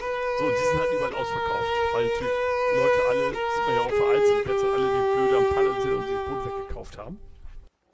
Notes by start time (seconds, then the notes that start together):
0.00 B4
1.12 A#4
2.21 B4
3.33 A#4
3.89 G#4
4.45 G4